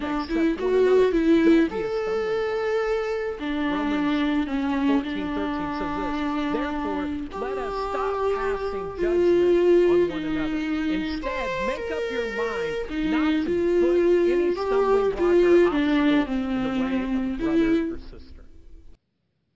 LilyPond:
\new Staff \with { instrumentName = "viola" } { \time 4/4 \tempo 4 = 107 d'8 e'8 fis'4 e'4 a'4~ | a'2 d'2 | cis'4 d'2.~ | d'4 g'2. |
f'2 dis'2 | c''4 ais'2 dis'4 | f'2 g'4 f'4 | d'4 c'2 e'4 | }